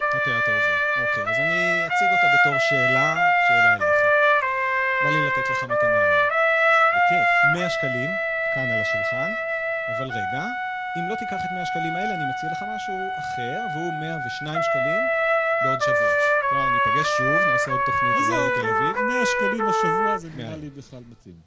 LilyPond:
\new Staff \with { instrumentName = "trumpet" } { \time 4/4 \tempo 4 = 95 d''2 e''4 f''4 | e''4 f''4 d''4 c''4~ | c''4 d''4 e''4 f''4 | e''1 |
fis''1~ | fis''2. e''4~ | e''4 d''4 cis''4 d''4 | cis''4 b'8 a'8 b'4 a'4 | }